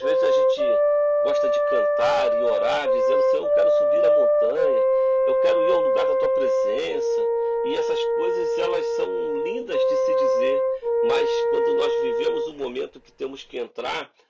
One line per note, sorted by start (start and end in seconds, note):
0.00 0.57 C5
0.57 2.84 D5
2.84 3.41 C5
3.42 4.56 D5
4.56 6.84 C5
6.87 9.70 A#4
9.70 10.82 C5
10.82 12.53 A#4